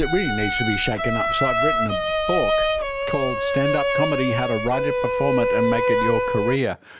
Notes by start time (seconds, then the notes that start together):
0.02 F#5
0.97 E5
1.88 D#5
2.81 C#5
4.70 B4